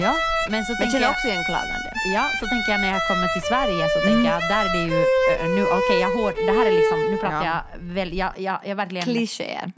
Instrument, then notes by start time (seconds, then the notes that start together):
violin
0.00 E5
0.49 F#5
1.94 A5
2.16 G5
2.43 F#5
2.92 E5
3.42 D5
4.38 E5
4.89 C5
5.37 B4
6.35 A4